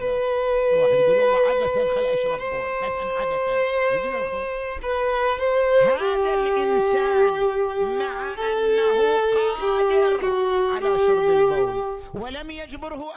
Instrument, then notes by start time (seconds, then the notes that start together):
violin
0.00 B4
2.38 C5
4.82 B4
5.39 C5
5.98 G4
8.36 A4
9.60 G4
10.21 F#4
10.81 G4